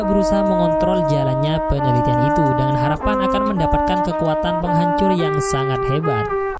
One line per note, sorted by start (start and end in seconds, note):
0.00 1.76 D#4
1.76 2.99 D4
3.01 3.55 C4
3.55 4.09 D4
4.09 4.64 D#4
4.65 5.18 D4
5.18 6.00 G4
6.03 6.28 G#4
6.28 6.56 G4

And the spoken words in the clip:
berusaha mengontrol jalannya penelitian itu dengan harapan akan mendapatkan kekuatan penghancur yang sangat hebat.